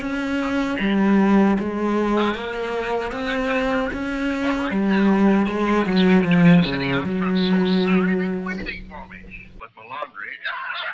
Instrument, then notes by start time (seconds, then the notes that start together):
cello
0.00 C#4
0.79 G3
1.59 G#3
2.34 A#3
3.11 C4
3.92 C#4
4.70 G3
5.46 G#3
5.85 F#3
6.23 F3
6.64 C#3
7.03 F#3